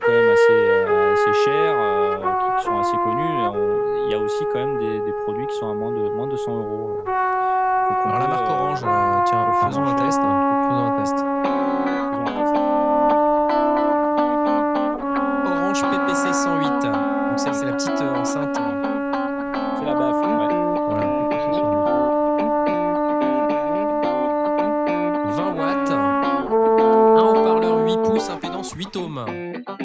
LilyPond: \new Staff \with { instrumentName = "trombone" } { \time 4/4 \tempo 4 = 68 ais'4 gis'4. fis'8 f'4 | gis'1 | fis'2 f'4 cis'4~ | cis'2 d'2~ |
d'4 cis'2.~ | cis'2~ cis'8 d'4.~ | d'1~ | d'4 cis'4 a2 | }